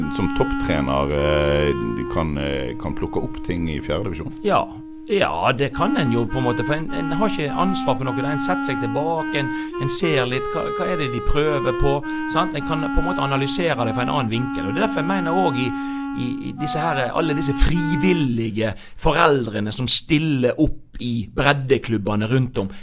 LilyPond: \new Staff \with { instrumentName = "clarinet" } { \time 4/4 \tempo 4 = 105 cis'2 f'2 | dis'1~ | dis'2 cis'4 dis'4 | cis'4 c'4 cis'2 |
dis'4 f'8 g'8 gis'2 | f'4 dis'4 cis'2 | c'4 cis'2.~ | cis'4 b4 cis'4 d'4 | }